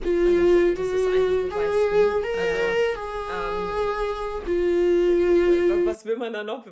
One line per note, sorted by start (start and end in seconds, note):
0.04 0.75 F4
0.75 1.49 F#4
1.51 2.23 G#4
2.23 2.95 A#4
2.95 4.43 G#4
4.46 5.94 F4